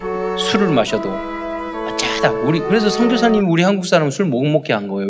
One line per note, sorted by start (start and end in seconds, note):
0.00 0.85 F#3
0.00 0.86 F#4
0.00 0.85 A4
0.00 0.84 C#5
0.85 1.71 G#3
0.85 2.59 E4
0.85 2.13 B4
0.85 1.72 E5
1.71 2.54 A3
1.71 2.57 C#5
2.14 3.41 A4
2.54 2.97 G#3
2.54 3.41 F#4
2.54 3.41 D#5
3.00 3.41 F#3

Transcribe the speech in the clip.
술을 마셔도 어쩌다 우리 그래서 성교사님 우리 한국 사람은 술못 먹게 한 거예요.